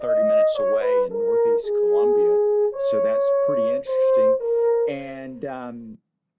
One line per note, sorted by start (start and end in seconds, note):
0.00 0.55 D#5
0.55 0.81 C#5
0.81 1.08 B4
1.10 1.63 A#4
1.63 2.72 G#4
2.72 3.82 C#5
3.85 4.40 C5
4.40 4.95 A#4